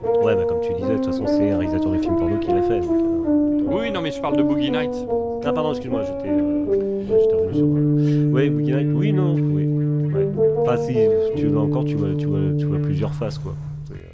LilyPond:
\new Staff \with { instrumentName = "tuba" } { \time 4/4 \tempo 4 = 148 ais2 c'4 d'4 | dis'4 e'4 f'4 e'4 | d'4 cis'4. d'4 b8~ | b8 ais4 b4 cis'4 d'8~ |
d'8 g4 a4 d4.~ | d1~ | d4 g8 a8 ais4 a4 | d1 | }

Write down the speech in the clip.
Ouais bah comme tu disais de toute façon c'est un réalisateur de films porno qui l'a fait donc euh, en même temps Oui, non, mais je parle de Boogie Nights. Ah pardon, excuse-moi, j'étais euh, ouais, j'étais revenu sur. euh, Ouais, Boogie Night. Oui, non, oui, ouais. Enfin, si tu là encore, tu vois, tu vois, tu vois plusieurs faces, quoi. Euh,